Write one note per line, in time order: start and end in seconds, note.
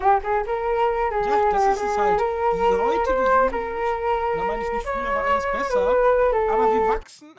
0.00 0.21 G4
0.23 0.45 G#4
0.46 1.10 A#4
1.10 1.53 G#4
1.53 1.75 G4
1.76 2.18 G#4
2.18 3.06 A#4
3.06 3.49 C5
3.51 4.83 A#4
4.85 5.70 C#5
5.70 6.32 B4
6.32 6.98 A4